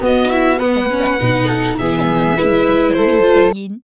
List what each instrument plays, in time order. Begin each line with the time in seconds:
0.00 viola B3, tuba B3, flute F#4, violin D#5
0.31 viola E4, violin E5
0.58 viola B3, flute B4, violin F#5
0.89 viola C#4
1.19 tuba B2, viola D#4
1.47 flute A4
1.78 tuba E3, viola B3, flute G#4, violin E5
2.36 tuba G#3, viola E4, flute B4
2.92 tuba A3, flute A4, violin C5
3.21 viola F4